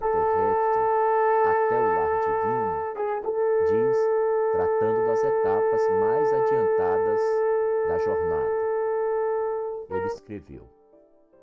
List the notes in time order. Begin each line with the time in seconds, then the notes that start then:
0.01 A4
2.96 G#4
3.24 A4
9.90 A#4